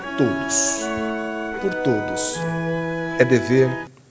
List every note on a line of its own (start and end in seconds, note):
0.00 0.77 C#4
0.00 1.56 E4
0.00 1.54 C#5
0.00 0.79 G#5
0.77 1.54 A3
0.77 2.33 F#5
1.56 2.34 B3
1.56 2.33 D#4
1.56 3.87 B4
2.33 3.10 E3
2.33 3.87 E4
2.33 3.86 G#5
3.10 3.48 E4
3.49 3.87 D#4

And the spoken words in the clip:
todos. Por todos. É dever